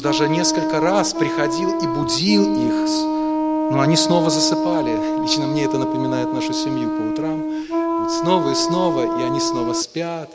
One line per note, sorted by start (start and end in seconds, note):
0.00 1.09 D#4
1.10 2.19 E4
2.22 7.65 D#4
7.65 9.82 E4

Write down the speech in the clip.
даже несколько раз приходил и будил их, но они снова засыпали. Лично мне это напоминает нашу семью по утрам. Вот снова и снова, и они снова спят,